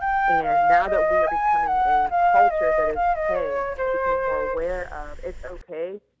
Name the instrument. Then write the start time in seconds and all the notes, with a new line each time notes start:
flute
0.00 G5
0.42 F5
0.85 D#5
1.27 G#5
1.66 F#5
2.10 F5
2.50 D#5
2.95 F5
3.14 D#5
3.34 C#5
3.77 C5